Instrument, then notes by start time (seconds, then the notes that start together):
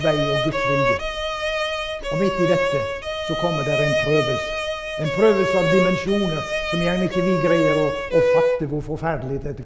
violin
0.00 D#5
0.52 C#5
0.99 D#5
2.03 C#5
3.02 D#5
5.04 C#5
6.07 D#5
7.10 C#5
8.10 B4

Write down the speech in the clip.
vei og Guds vilje. Og midt i dette så kommer det en prøvelse. En prøvelse av dimensjoner som gjerne ikke vi greier å, å fatte hvor forferdelig dette